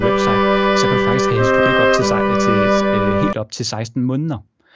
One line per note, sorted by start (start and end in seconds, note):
0.00 1.33 G3
0.00 3.31 G4
0.00 1.33 B4
0.00 1.34 D5
1.34 2.00 C4
1.34 1.99 C5
1.34 2.02 D#5
1.99 3.33 G3
1.99 3.33 B4
1.99 3.33 D5